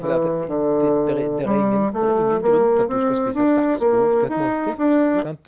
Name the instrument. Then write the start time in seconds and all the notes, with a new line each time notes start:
bassoon
0.00 E3
0.47 D3
1.44 G3
1.92 A3
2.41 A#3
2.87 C4
3.34 D4
3.79 A#3
4.29 D#4
4.77 D4